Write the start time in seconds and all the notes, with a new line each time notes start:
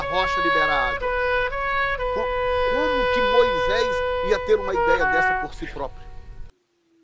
0.00 C#5
1.00 B4
1.50 C#5
1.98 B4
4.73 A#4
4.98 F#4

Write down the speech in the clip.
rocha liberar água. Como que Moisés ia ter uma ideia dessa por si próprio?